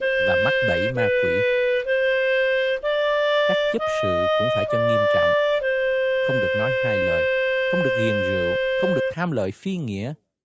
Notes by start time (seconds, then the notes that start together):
0.00 C5
0.95 B4
1.85 C5
2.82 D5
3.78 D#5
4.68 D5
5.61 C5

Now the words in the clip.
và mắc bẫy ma quỷ. Các chấp sự cũng phải cho nghiêm trọng, không được nói hai lời, không được ghiền rượu, không được tham lợi phi nghĩa,